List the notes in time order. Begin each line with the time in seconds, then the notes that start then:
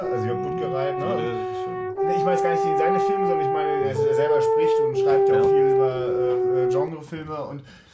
0.02 F#4
1.96 G4
3.95 A4
4.93 G4
5.91 F#4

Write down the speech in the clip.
Also Jörg Buttgereit, Ja, ne? schon- Nee, Ich meine jetzt gar nicht seine Filme, sondern ich meine, er, er selber spricht und schreibt ja auch Ja. viel über äh, äh, Genrefilme und